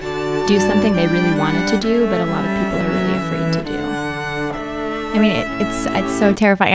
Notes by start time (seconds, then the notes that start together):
0.00 D3 F#4 D5 A5
0.45 G2
0.92 G3 D4 G5
1.36 F#5
1.81 A3 C#4 A4 E5
2.26 G3
2.74 F#3
3.20 E3
3.63 D3 D4 F#5
4.52 A3 E5
5.45 A2 C#4
5.90 G4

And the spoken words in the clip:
do something they really wanted to do, but a lot of people are really afraid to do. I mean, it, it's it's so terrifying.